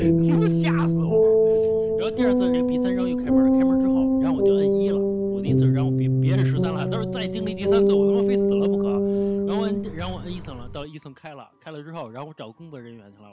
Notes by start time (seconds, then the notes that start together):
0.00 E3
1.09 A3
2.17 B3
3.28 C4
4.37 G3
5.47 C3
6.56 F#3
7.63 G3